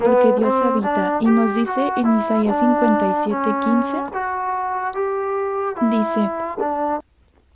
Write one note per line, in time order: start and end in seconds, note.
0.00 0.41 B3
0.42 0.82 C4
0.82 1.23 D4
1.26 1.66 G4
1.66 2.04 F#4
2.04 2.45 E4
2.48 3.29 D4
3.29 4.11 C#4
4.13 4.94 F#4
4.94 5.75 G4
5.75 6.58 E4
6.59 7.00 D4